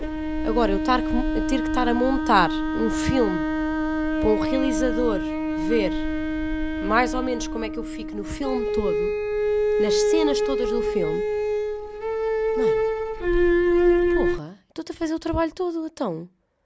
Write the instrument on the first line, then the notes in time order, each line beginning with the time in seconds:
viola
0.00 D#4
8.41 G#4
12.00 A4
13.21 F4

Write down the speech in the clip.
Agora, eu que- ter que estar a montar um filme para um realizador ver mais ou menos como é que eu fico no filme todo, nas cenas todas do filme, mano, porra, estou-te a fazer o trabalho todo, então.